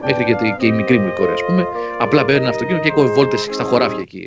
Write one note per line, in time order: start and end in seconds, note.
0.00 0.58 B3
0.00 0.59 D4
0.00 0.58 D5
0.00 0.31 G5
0.31 0.59 F5
0.58 0.86 C4
0.58 1.17 G4
0.58 1.74 C5
0.58 1.73 D#5
0.86 1.15 A#3
1.16 1.72 A3
1.16 2.31 F4
1.72 2.01 A#3
1.72 2.89 A#4
1.72 2.31 D5
2.02 2.31 G#3
2.31 2.63 G3
2.31 3.47 D#4
2.31 2.88 D#5
2.63 2.90 D#3
2.88 3.75 G#3
2.88 3.45 G#4
2.88 3.46 C5
3.45 4.04 C4
3.45 4.03 D#4
3.45 4.04 G#4
3.75 4.04 G3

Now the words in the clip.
Μέχρι και, και η μικρή μου η κόρη, ας πούμε, απλά παίρνει αυτοκίνητο και έκοβε βόλτε στα χωράφια εκεί